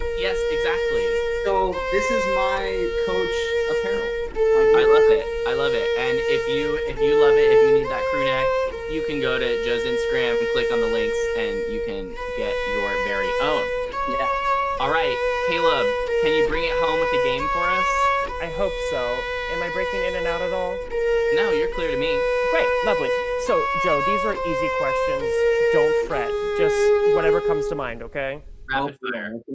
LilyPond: \new Staff \with { instrumentName = "viola" } { \time 4/4 \tempo 4 = 69 ais'2 c''4 ais'4~ | ais'4 a'4 ais'2 | a'4 c''4 ais'2~ | ais'2 b'2 |
cis''4 b'4. ais'8 b'4 | cis''4 b'2. | ais'4 b'2 cis''4 | c''4 ais'4 gis'2 | }